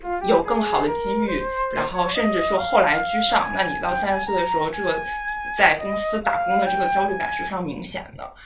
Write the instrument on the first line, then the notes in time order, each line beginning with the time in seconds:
flute
0.03 F4
0.20 G4
0.44 G#4
0.86 A#4
1.27 C5
1.93 C#5
2.14 D#5
2.57 F5
3.40 G#5
3.84 G5
4.08 G#5
4.26 A#5
4.71 G#5
5.77 D#5
6.23 F5
6.65 G5
7.07 G#5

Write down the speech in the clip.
有更好的机遇，然后甚至说后来居上，那你到三十岁的时候，这个在公司打工的这个焦虑感是非常明显的。